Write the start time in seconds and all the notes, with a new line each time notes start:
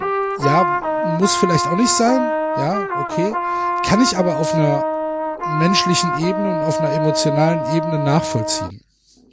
0.00 G4
0.41 F4
0.82 D#4
1.21 F4
2.06 D#4
2.72 G4
2.90 F4
3.10 D#4
3.32 F4
4.15 D#4
5.40 F4
6.21 D#4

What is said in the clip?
ja, muss vielleicht auch nicht sein. Ja, okay. Kann ich aber auf einer menschlichen Ebene und auf einer emotionalen Ebene nachvollziehen.